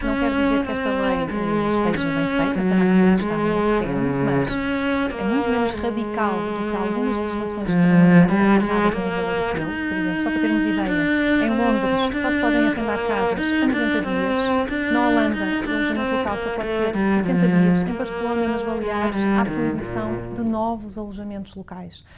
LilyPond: \new Staff \with { instrumentName = "cello" } { \time 4/4 \tempo 4 = 94 cis'4 c'4 gis4 cis'4 | fis4 gis4 cis4 cis'4 | ais4 gis2. | f4 g8 gis8 ais4 dis'4~ |
dis'4 d'4 c'4 d'4 | ais4 dis'8 d'8 c'4 d'4 | dis'8 d'8 c'8 ais8 a8 g8 f4 | ais4. gis8 g8 dis8 ais,4 | }